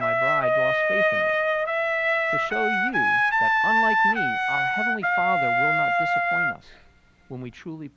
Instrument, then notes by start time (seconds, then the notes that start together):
trumpet
0.00 E5
0.41 D#5
1.66 E5
2.50 F#5
2.92 G#5
3.31 A5
4.15 F#5
5.02 F5